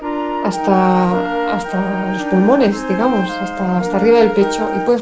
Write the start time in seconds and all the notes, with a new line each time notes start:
0.00 D4 F4 A#4 A#5
0.52 D#4 G5
1.08 A#3 D4 F5
1.63 D#4 G5
2.16 D4
2.70 C4 C5 G#5
3.01 G5
3.24 G#3 F5
3.78 A#3 D4
3.84 A#4
4.36 D#3 D#4 G5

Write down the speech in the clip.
hasta, hasta los pulmones, digamos, hasta, hasta arriba del pecho y puedes